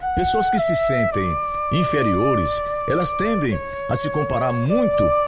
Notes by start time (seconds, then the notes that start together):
0.00 F#5
0.57 E5
1.11 D5
3.50 C#5
4.68 D5